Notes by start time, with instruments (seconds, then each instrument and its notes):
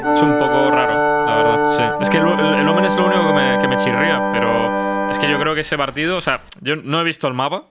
0.00 bassoon D4, trombone D4, saxophone A4, clarinet F#5
0.89 bassoon D3
1.98 bassoon G3, saxophone B4, clarinet G5